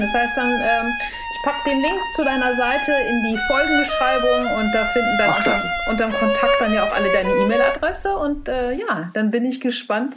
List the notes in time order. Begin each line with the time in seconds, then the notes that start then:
0.00 G#5
1.12 A#5
2.21 G#5
3.35 F#5
3.88 D#5
4.43 F5
6.10 C#5
6.64 D#5
6.93 C#5
7.23 B4
7.50 C#5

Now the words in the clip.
Das heißt dann, ähm, ich packe den Link zu deiner Seite in die Folgenbeschreibung und da finden dann unter, unterm Kontakt dann ja auch alle deine E-Mail-Adresse und äh, ja, dann bin ich gespannt,